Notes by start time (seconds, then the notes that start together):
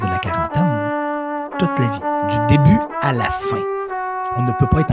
0.00 F#4
0.26 E4
0.50 D4
1.52 C#4
2.01 D4
2.90 E4
3.16 F#4
3.41 G4
3.89 F#4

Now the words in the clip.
de la quarantaine, toute la vie, du début à la fin. On ne peut pas être